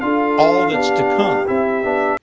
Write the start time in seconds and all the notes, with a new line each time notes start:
0.00 D4 F4 A4 F5
0.71 B3 D4 G4
1.46 C4 E4 E5
1.83 B3 D4